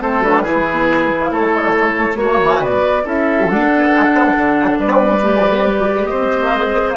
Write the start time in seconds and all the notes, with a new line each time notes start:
0.00 A3 C4 A4 C5
0.22 D4 B4
0.43 E3 E4 G#4
1.30 A3 A4 C#5
2.15 A#3 F#4 C#5
2.59 B3 B4 D5
3.04 C#4 E4 A4 E5
3.47 D4 F#5
4.37 D3
4.78 G3 B4 D5
5.22 G4
6.05 C5 D#5
6.11 C4
6.54 G#4